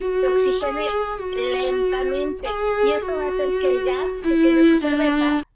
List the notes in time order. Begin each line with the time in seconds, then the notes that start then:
0.01 F#4
0.60 G#4
1.18 F#4
2.44 G#4
3.01 F#4
4.24 E4
4.81 D4